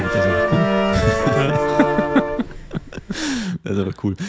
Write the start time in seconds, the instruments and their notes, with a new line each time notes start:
0.00 cello A#3 F4, flute D5, saxophone D5
0.25 cello A3
0.47 cello G3 A#4, flute E5
0.96 cello A3 A4, saxophone C#5
1.26 cello G4
1.45 cello D3 F4, saxophone A4, flute D5